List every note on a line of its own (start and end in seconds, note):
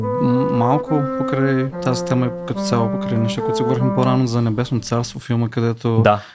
0.00 0.83 B3
0.85 1.69 C4
1.71 2.53 F3
2.53 3.36 G3
3.36 3.77 A3
3.77 4.18 G3